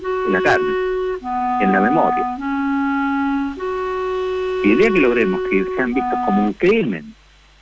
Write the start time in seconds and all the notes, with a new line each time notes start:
0.00 F#4
1.20 B3
2.37 C#4
3.56 F#4
5.90 B3